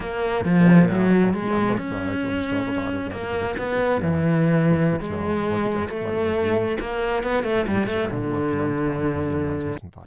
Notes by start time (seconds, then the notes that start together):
0.00 A#3
0.44 F3
0.89 F#3
1.33 G#3
1.77 C#4
3.11 A#3
3.58 B3
4.01 E3
5.00 G#3
5.89 A3
6.80 A#3
7.23 B3
7.43 A3
7.67 G3
7.87 A3
8.11 D3